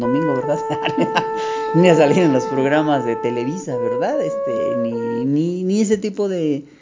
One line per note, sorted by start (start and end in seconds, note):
0.01 0.41 B4
0.41 3.68 A4
3.68 4.09 B4
4.10 4.91 C#5
4.91 5.28 A#4